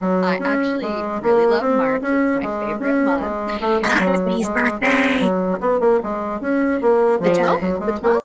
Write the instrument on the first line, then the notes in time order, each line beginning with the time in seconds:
bassoon
0.01 F#3
0.38 C#4
0.81 G#3
1.22 A#3
1.60 C4
2.01 C#4
2.41 G#3
2.79 C#4
3.19 G#3
3.60 A3
3.81 G#3
3.99 F#3
4.43 G#3
4.80 C#3
5.20 F#3
5.60 B3
5.79 A#3
6.03 G#3
6.41 C#4
6.81 A#3
7.19 F3
7.60 F#3
7.79 G#3
8.02 A#3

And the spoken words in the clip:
I actually really love March. It's my favorite month. it's B's birthday. The 12th? The 12th?